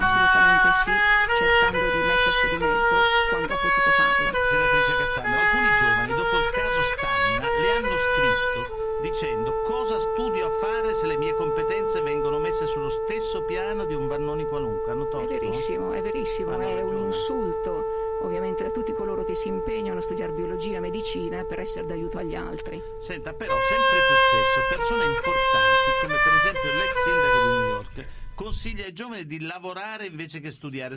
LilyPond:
\new Staff \with { instrumentName = "oboe" } { \time 4/4 \tempo 4 = 69 fis'4 gis'8 ais'8 b'4 ais'4 | cis''4 b'4 gis'4 ais'8 b'8 | cis''8 ais'8 b'4 a'2~ | a'1~ |
a'1~ | a'1~ | a'2. c''4~ | c''8 ais'8 c''4 d''8 c''8 b'4 | }